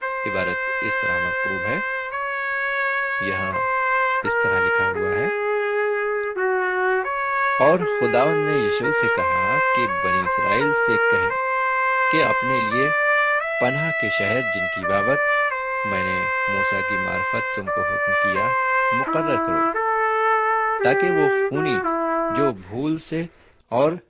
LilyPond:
\new Staff \with { instrumentName = "trumpet" } { \time 4/4 \tempo 4 = 85 c''2. cis''4~ | cis''4 c''4 ais'4 gis'4~ | gis'4 fis'4 cis''4 gis'4~ | gis'8 ais'8 c''4 cis''8 c''8 ais'4 |
c''2 d''4 e''4~ | e''4 d''4 c''2~ | c''4 d''4 c''4 e'4 | a'4. g'4 fis'8 e'4 | }